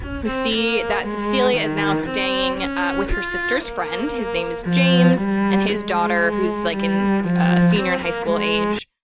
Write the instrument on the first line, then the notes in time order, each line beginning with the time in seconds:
cello
0.03 C#4
0.25 C4
0.54 A#3
1.03 G#3
1.53 D#3
2.06 C4
2.57 C#4
3.11 F4
3.60 A#3
4.65 F3
5.17 G3
5.71 G#3
6.72 G3
7.23 F3
7.77 C4
8.01 A#3
8.25 G#3